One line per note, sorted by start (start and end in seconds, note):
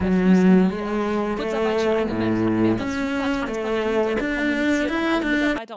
0.00 0.69 F#3
0.69 1.37 G#3
1.37 2.07 A3
2.09 2.78 A2
2.78 3.47 C#4
3.47 4.17 A3
4.20 4.88 D4
4.88 5.22 E4
5.22 5.57 D4